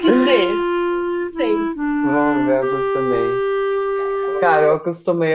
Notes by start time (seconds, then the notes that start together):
0.00 F4
1.31 E4
1.74 D4
2.58 G4